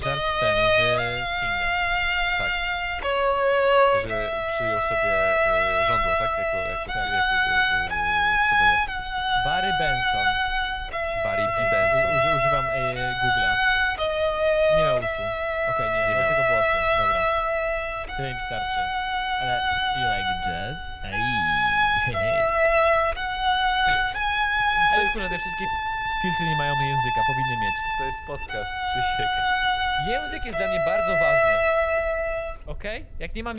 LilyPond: \new Staff \with { instrumentName = "violin" } { \time 4/4 \tempo 4 = 59 dis''4 f''2 cis''4 | e''2~ e''8. fis''4 gis''16~ | gis''8. fis''2 e''4~ e''16~ | e''8. fis''4 dis''4 e''4~ e''16~ |
e''4.~ e''16 fis''2~ fis''16~ | fis''8. gis''4 e''4 fis''4 gis''16~ | gis''8. a''2.~ a''16 | fis''2 e''2 | }